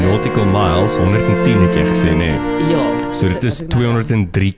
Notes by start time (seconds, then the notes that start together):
0.00 D#3 A#3 F#4 C5
1.11 F3 A3 F4
1.71 D#4
2.26 A#2 A#3 D4 A#4